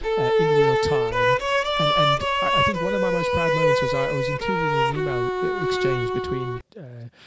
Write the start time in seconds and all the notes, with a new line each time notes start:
0.03 A4
1.11 B4
1.39 C#5
1.64 D5
2.19 C#5
2.73 B4
4.39 A#4
4.94 F#4